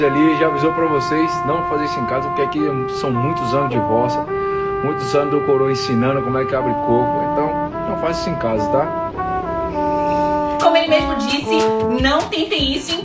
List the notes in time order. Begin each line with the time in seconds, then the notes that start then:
0.00 F4
2.57 G4
3.14 F4
3.73 D4
4.27 G4
6.58 D4
7.71 E4
8.56 D4
8.82 E4
9.17 F#4
9.43 E4
9.72 D4
10.85 C#4
11.44 A3